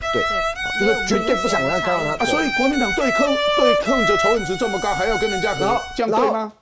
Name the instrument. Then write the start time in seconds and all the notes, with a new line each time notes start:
violin
0.01 E5
0.55 F#5
1.10 E5
2.18 G5
2.72 F#5
3.00 E5
3.26 D5
3.85 E5
4.36 F#5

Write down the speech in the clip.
对对啊就是绝对不想让他看到他啊，所以国民党对柯对柯文哲仇恨值这么高，还要跟人家和，这样对吗？？